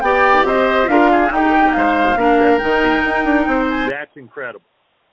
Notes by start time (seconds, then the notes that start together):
0.00 B3 G4 D5 G5
0.44 C4 C5 D#5
0.87 D4 F4 A#4 F5
1.11 G#4
1.28 D#4 G4 G5
1.72 G#3 C5 F5
2.16 A#3 D4 A#4
2.58 D#3 D#4 G5
3.04 D#4
3.24 D4
3.46 C4 C5
3.69 G#5